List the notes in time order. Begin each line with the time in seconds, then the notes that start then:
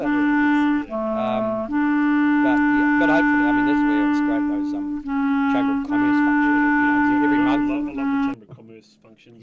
0.00 D4
0.87 A3
1.68 D4
5.03 C#4
5.86 D4
7.92 C#4